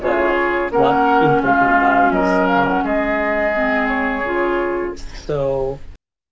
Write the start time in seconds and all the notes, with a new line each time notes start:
0.00 C#3 F4 G#4 C#5
0.70 A#3 C#4 A#4 F#5
1.41 G#3 F4 F5
2.11 F#3 A#4 D#5
2.47 F5
2.67 F#5
2.84 G#3 G#4 D#5
3.53 C4
3.87 C#5
4.22 C#3 F4